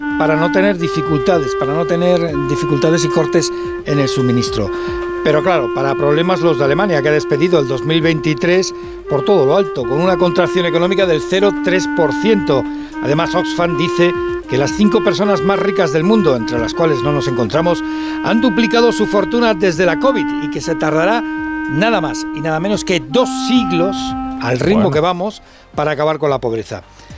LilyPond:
\new Staff \with { instrumentName = "clarinet" } { \time 4/4 \tempo 4 = 78 d'4 g'2 f'4~ | f'4 g'4 f'2~ | f'2.~ f'8. g'16~ | g'8. f'2 d'4~ d'16~ |
d'8. dis'4 f'4 dis'8 f'8 g'16~ | g'8. f'8 dis'8 f'4 dis'4~ dis'16~ | dis'4.~ dis'16 d'4 dis'4~ dis'16~ | dis'2 c'2 | }